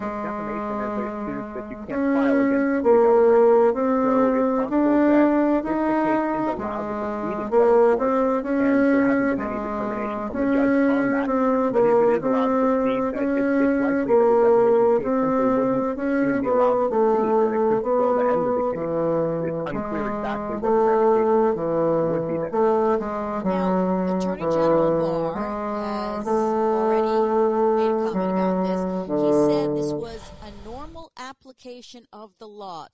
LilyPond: \new Staff \with { instrumentName = "bassoon" } { \time 4/4 \tempo 4 = 64 gis2 cis'4 ais4 | c'4 d'4 dis'4 gis4 | ais8 c'8 cis'4 gis4 cis'4 | c'8 ais8 c'4 cis'4 ais4 |
c'4 cis'8 b8 a4 b4 | e4 gis4 a4 e4 | a8 gis8 fis4 e4 gis4 | a2 fis4 d4 | }